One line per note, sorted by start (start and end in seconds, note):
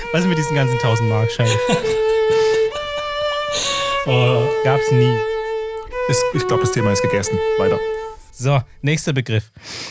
0.00 1.35 A#4
1.39 1.81 B4
1.81 2.70 A4
2.70 3.61 D5
3.63 4.06 C#5
4.06 5.86 A4
5.91 6.33 B4
6.33 6.77 F#4
6.77 7.22 B4
7.24 8.14 A4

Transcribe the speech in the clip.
Was ist mit diesen ganzen 1000 Markscheinen? oh. Gab's nie. Ist, ich glaube, das Thema ist gegessen. Weiter. So, nächster Begriff.